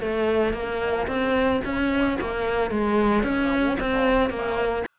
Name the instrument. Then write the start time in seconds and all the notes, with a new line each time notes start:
cello
0.00 A3
0.53 A#3
1.07 C4
1.64 C#4
2.20 A#3
2.70 G#3
3.23 C#4
3.79 C4
4.30 A#3